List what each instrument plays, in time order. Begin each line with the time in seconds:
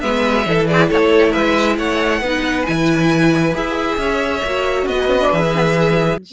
0.00 cello G#3, viola B3, violin B4 E5
0.46 cello E3, viola E4, violin A4
0.66 violin G#4 D5
0.89 cello A3, violin A4 C#5
1.31 cello G#3, violin B4 E5
1.77 cello A3, violin C#5 F#5
2.20 cello B3, viola D#4, violin B4
2.65 cello E3, viola E4, violin G#5
3.53 cello E4, viola G#4, violin E5
3.97 cello C#4, violin C#5
4.44 cello A#3, viola F#4
4.86 cello B3, violin B4 D#5
5.32 cello E3, viola G#4, violin E5